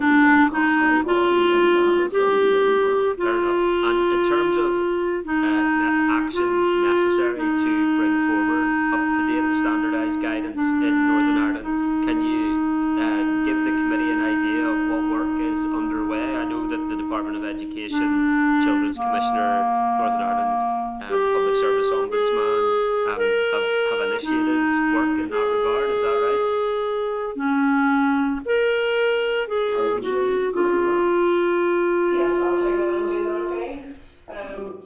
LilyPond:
\new Staff \with { instrumentName = "clarinet" } { \time 4/4 \tempo 4 = 57 d'8 dis'8 f'4 g'4 f'4~ | f'4 dis'4 f'4 dis'4~ | dis'2 d'4 dis'4~ | dis'1~ |
dis'4 d'4 ais2 | g'4 gis'4 ais'4 dis'4 | gis'2 cis'4 ais'4 | gis'8 fis'8 f'2. | }